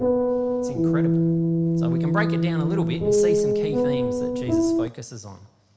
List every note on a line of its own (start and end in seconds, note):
0.00 0.75 B3
0.75 3.00 E3
3.00 3.72 G#3
3.72 4.47 B3
4.48 4.85 E4